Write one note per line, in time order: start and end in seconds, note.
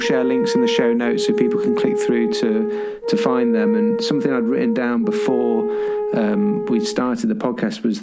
0.00 1.00 A#4
1.03 3.01 G#4
3.01 5.00 A#4
5.00 7.00 G#4